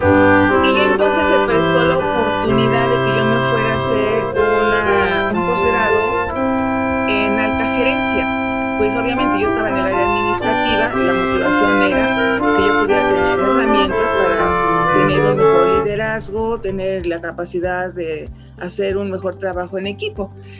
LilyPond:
<<
  \new Staff \with { instrumentName = "oboe" } { \time 4/4 \tempo 4 = 121 g'4. a'8 b'4 c''4 | b'4 c''2.~ | c''8. f''4 g''4 a''4~ a''16~ | a''8. g''2.~ g''16~ |
g''1 | a''4 g''4 e''4 f''4 | g''4 f''4 g''8 f''8 e''8 d''8 | c''4 d''2 e''4 | }
  \new Staff \with { instrumentName = "clarinet" } { \time 4/4 d'4 e'8 fis'8 g'2~ | g'1~ | g'8. c''4 ais'8 c''4.~ c''16~ | c''1~ |
c''1~ | c''4 d''4 c''4. b'8 | c''8 ais'8 a'4 g'2 | a'2 b'8 gis'8 a'4 | }
  \new Staff \with { instrumentName = "trombone" } { \time 4/4 b4 c'4 d'4 e'4 | d'4 e'2.~ | e'8. f'4. e'8 f'4~ f'16~ | f'8. e'2.~ e'16~ |
e'2~ e'8 f'8 g'8 e'8 | f'4 d'4 g'4 f'4 | e'4 f'4 d'4 c'8 d'8 | e'4 f'4. b8 cis'4 | }
  \new Staff \with { instrumentName = "tuba" } { \time 4/4 g,4 g2 e4 | g4 c2~ c8. c'16~ | c'16 ais8 a4 g4 f8 g8 a16~ | a16 ais8 c'2.~ c'16~ |
c'2~ c'8 d'8 e'8 c'8 | f'4 b4 c'4 d'4 | c'4 d'4 b4 c'4 | a8 g8 f8 e8 d4 a4 | }
>>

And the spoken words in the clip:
y entonces se prestó la oportunidad de que yo me fuera a hacer una, un posgrado en alta gerencia. Pues obviamente yo estaba en el área administrativa, la motivación era que yo pudiera tener herramientas para tener un mejor liderazgo, tener la capacidad de hacer un mejor trabajo en equipo.